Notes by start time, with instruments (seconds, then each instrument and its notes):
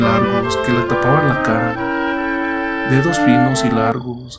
0.00 bassoon G3, clarinet G4, oboe C5, flute D5
0.22 oboe B4
0.42 bassoon A3, oboe C5, flute C5
0.66 clarinet F4
0.86 bassoon B3, oboe G4, flute D5
1.31 bassoon C4, clarinet D#4, flute D#5
1.51 oboe A4, flute F5
1.73 bassoon C#4, clarinet E4, oboe A#4, flute G5
2.16 oboe A4
3.03 clarinet D4, flute F5
3.09 bassoon D4
3.49 bassoon A3, clarinet C4, flute E5
3.73 flute F5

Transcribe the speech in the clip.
largos que le tapaban la cara, dedos finos y largos